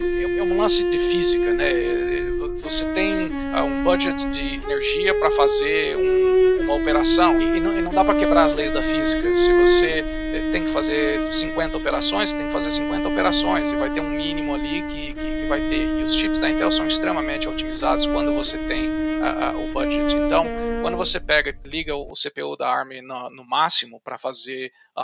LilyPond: \new Staff \with { instrumentName = "viola" } { \time 4/4 \tempo 4 = 91 f'1 | dis'4 cis'2 gis'4~ | gis'4 fis'4 e'2 | d'4 dis'4 f'4 dis'4~ |
dis'2 d'2~ | d'2. dis'4~ | dis'2. d'4 | dis'2 d'4 ais4 | }